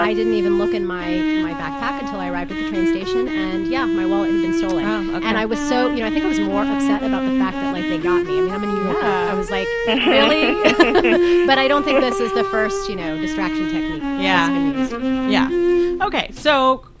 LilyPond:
\new Staff \with { instrumentName = "viola" } { \time 4/4 \tempo 4 = 120 f'2 dis'4 cis'4~ | cis'4 dis'8 e'8 fis'8 dis'8 e'4~ | e'2. d'4 | dis'4 cis'4 c'4 cis'8 dis'8 |
f'8 fis'8 gis'2 ais'4 | gis'2 f'4 g'4~ | g'2 dis'2 | cis'4. c'16 ais16 c'4 f'4 | }